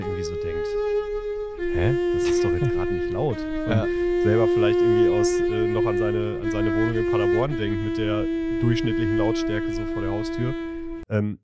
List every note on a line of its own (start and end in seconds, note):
0.01 1.57 G#4
1.57 3.28 F4
3.30 3.82 D#4
3.82 6.43 F4
6.43 6.93 E4
6.93 7.46 F4
7.50 11.03 E4